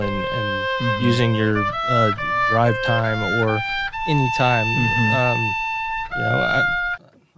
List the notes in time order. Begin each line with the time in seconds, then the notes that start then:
0.01 C5
1.54 D5
1.72 E5
2.17 D5
2.63 C5
3.02 F5
3.46 G5
3.92 A5
6.10 F5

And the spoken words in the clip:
and and mm-hmm. using your uh, drive time or any time. Mm-hmm. Um, you know, I